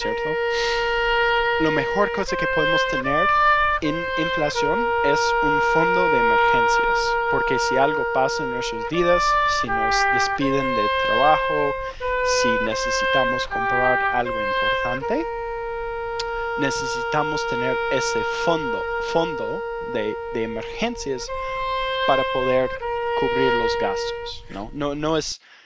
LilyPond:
\new Staff \with { instrumentName = "oboe" } { \time 4/4 \tempo 4 = 79 ais'2. c''4 | d''4 c''4 ais'2~ | ais'2.~ ais'8. d''16~ | d''8. g'4 c''2 b'16~ |
b'8. c''4 g'4 c''4 ais'16~ | ais'1~ | ais'1 | c''2 ais'2 | }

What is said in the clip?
cierto? Lo mejor cosa que podemos tener en inflación es un fondo de emergencias, porque si algo pasa en nuestras vidas, si nos despiden de trabajo, si necesitamos comprar algo importante, necesitamos tener ese fondo, fondo de, emergencias para poder cubrir los gastos. No, no es